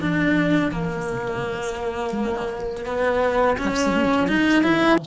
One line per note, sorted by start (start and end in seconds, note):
0.00 0.71 D4
0.71 2.85 A#3
2.85 3.56 B3
3.57 4.28 C#4
4.28 4.63 D#4
4.63 4.98 E4